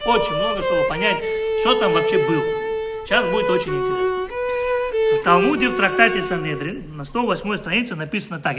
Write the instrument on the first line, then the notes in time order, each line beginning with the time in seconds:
violin
0.00 D5
0.60 C5
0.92 A#4
1.21 A4
3.09 B4
3.66 F#4
4.30 B4
4.91 A4
5.25 G4
5.55 F#4